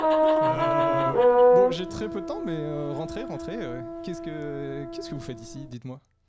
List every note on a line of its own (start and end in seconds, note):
0.00 0.56 D#4
0.56 1.14 E4
1.15 1.72 B3
1.72 5.73 E4